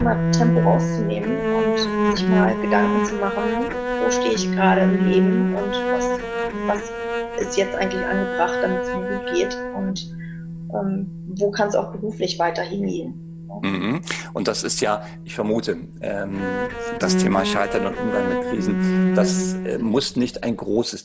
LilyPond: \new Staff \with { instrumentName = "cello" } { \time 4/4 \tempo 4 = 97 e2 a4 gis8 fis8 | gis4 ais4 b4 fis4~ | fis4 b4 ais8 gis8 ais4 | b1 |
e1~ | e1~ | e2~ e8 b8 ais8 fis8 | gis8 ais8 b4 fis2 | }